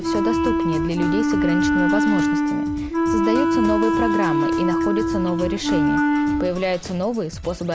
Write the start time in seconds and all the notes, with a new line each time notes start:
0.00 E4
0.93 D4
2.90 E4
5.60 D4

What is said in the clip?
все доступнее для людей с ограниченными возможностями. Создаются новые программы и находятся новые решения. Появляются новые способы